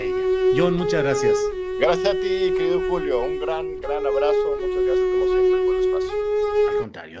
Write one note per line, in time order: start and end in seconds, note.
0.00 0.75 F#4
0.78 1.51 G#4
1.51 3.79 F#4
3.83 4.58 G#4
4.58 6.08 F#4
6.08 6.84 G#4